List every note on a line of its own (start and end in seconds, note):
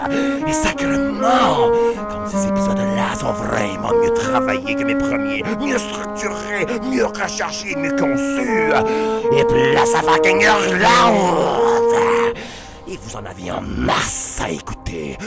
0.00 0.38 C#4
0.40 0.73 D#4
0.73 1.12 C#4
1.17 1.55 C4
1.55 1.93 A#3
1.95 2.31 G#3
2.31 3.08 G3
3.08 3.85 G#3
3.88 4.22 A#3
4.22 4.60 C4
4.62 5.38 C#4
5.38 7.68 G#3
7.68 8.45 C#4
8.45 9.21 A3
9.21 9.98 A#3
9.99 10.76 D#3
10.79 11.55 F3
11.55 12.32 A#3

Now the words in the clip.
Et sacrement, comme ces épisodes-là sont vraiment mieux travaillés que mes premiers, mieux structurés, mieux recherchés, mieux conçus, et place à fucking hurlante et vous en aviez en masse à écouter.